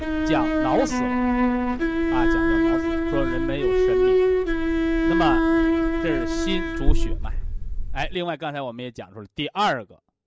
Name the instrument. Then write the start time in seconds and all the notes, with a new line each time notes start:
viola
0.00 D#4
0.89 B3
1.79 E4
3.58 F#4
4.45 E4